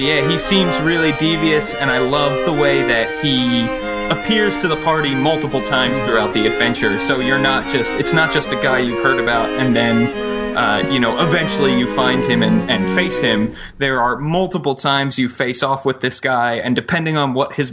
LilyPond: <<
  \new Staff \with { instrumentName = "violin" } { \time 4/4 \tempo 4 = 142 dis''4. f''8 g''4 f''4~ | f''4 dis''4 f''4 g''4~ | g''4 f''2 g''4~ | g''4 dis''2 f''4 |
g''4 gis''4 fis''4 f''4 | dis''4 cis''4 dis''4 f''4 | dis''4 cis''4 dis''4. cis''8 | b'2 ais'4 b'4 | }
  \new Staff \with { instrumentName = "violin" } { \time 4/4 ais'4 c''8 d''8 dis''2 | d''4 c''4 ais'2 | c''2 ais'2~ | ais'4 c''4. ais'8 gis'4 |
ais'4 c''4 ais'4 gis'8 ais'8 | c''4 ais'4 gis'2~ | gis'4. fis'4 gis'8 ais'4 | gis'2 fis'2 | }
  \new Staff \with { instrumentName = "viola" } { \time 4/4 g'4 gis'4 ais'4 c''4 | ais'4 g'4 f'4 dis'4~ | dis'2 d'4 dis'4~ | dis'2 gis'8 fis'8 f'8 dis'8 |
cis'4 dis'4 cis'8 dis'8 f'8 g'8 | gis'8 fis'8 f'4 dis'4 cis'4 | b4 cis'4 b4 ais4 | dis'4 cis'2 dis'4 | }
  \new Staff \with { instrumentName = "cello" } { \time 4/4 dis'8 d'8 c'4 ais4 gis4 | ais4 c'4 d'4 dis'4 | c'4 gis4 ais4 dis4~ | dis4 gis2 cis'8 c'8 |
ais4 gis4 ais8 c'8 cis'4 | gis4 ais4 c'4 cis'4 | gis4 ais4 b4 g4 | gis8 fis8 f4 fis4 b,4 | }
>>